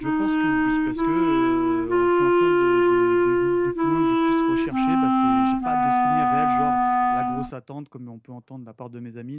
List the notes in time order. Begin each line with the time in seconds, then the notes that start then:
0.00 D#4
0.94 E4
1.87 F4
3.74 E4
4.69 C4
5.60 B3